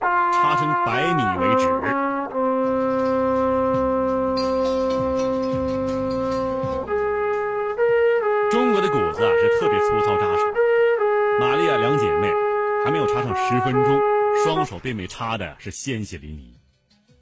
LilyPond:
\new Staff \with { instrumentName = "trombone" } { \time 4/4 \tempo 4 = 131 f'2 fis'4 c'4 | cis'4 c'2.~ | c'1~ | c'2. gis'4~ |
gis'4 ais'4 gis'2 | ais'4 gis'2 ais'4 | gis'1~ | gis'4 fis'4 gis'4.~ gis'16 fis'16 | }